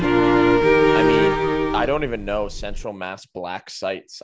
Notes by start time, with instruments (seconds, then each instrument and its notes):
0.00 cello A#2, viola D4, violin F4 A#4
0.60 cello D#3, viola D#4, violin G4